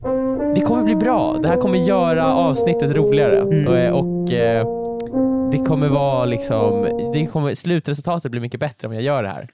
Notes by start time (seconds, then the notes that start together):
0.04 C4
0.38 D4
0.72 D#4
1.46 B3
2.20 C4
2.55 A#3
2.93 G#3
3.27 G3
3.66 F3
4.37 A#3
5.13 C4
5.89 C#4
6.57 A#3